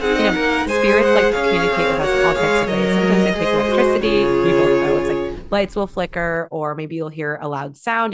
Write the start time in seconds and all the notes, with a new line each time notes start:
0.00 C4 D#4 G#4 F#5
0.15 D#5
0.34 A#3 A#4
0.65 G#3 G#4 C5 G#5
1.02 F#5
1.32 C#4 C#5 F5
1.70 C4
2.01 A#3 F#4 F#5
2.34 G#3 G#4 F5
2.66 F#3 A#4 D#5
3.33 G#3 G#4 C5
3.68 F#4
4.00 C#3 F4 G#4 C#5